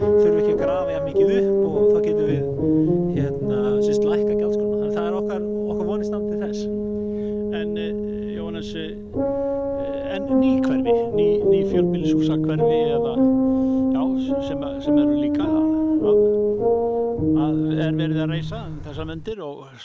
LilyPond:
\new Staff \with { instrumentName = "tuba" } { \time 4/4 \tempo 4 = 105 gis4 cis'4 g4 gis4 | cis8 dis8 f8 cis8 gis2~ | gis1~ | gis1 |
cis'2 c'4 ais8 gis8 | g8 f8 dis4 ais4 c'4~ | c'4 cis'4 d'4 dis'4 | gis4 ais4 dis2 | }